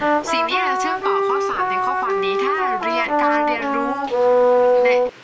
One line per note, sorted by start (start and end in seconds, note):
0.00 0.23 D4
0.26 0.50 E4
0.50 1.01 F#4
1.02 1.53 G4
1.57 2.07 F#4
2.07 2.57 G4
2.57 2.81 F#4
2.81 3.06 E4
3.07 3.58 D4
3.58 4.09 C#4
4.09 5.09 B3